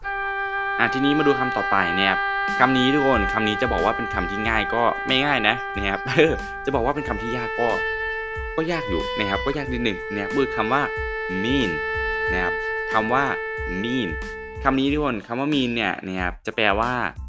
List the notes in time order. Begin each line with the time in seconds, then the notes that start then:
0.03 G4
6.94 A4
8.69 B4
9.57 A4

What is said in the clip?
อะทีนี้มาดูคำต่อไปนะครับคำนี้ทุกคนคำนี้จะบอกว่าเป็นคำที่ง่ายก็ไม่ง่ายนะนะครับจะบอกว่าเป็นคำที่ยากก็ก็ยากอยู่นะครับ ก็ยากนิดหนึ่งนะครับคือคำว่า mean นะครับคำว่า mean คำนี้ทุกคนคำว่า mean เนี่ยนะครับจะแปลว่า